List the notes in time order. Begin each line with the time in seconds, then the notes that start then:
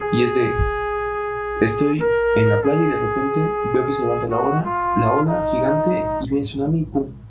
0.00 G#4
1.99 A#4
2.63 G#4
4.30 F#4
4.64 F4
5.27 D#4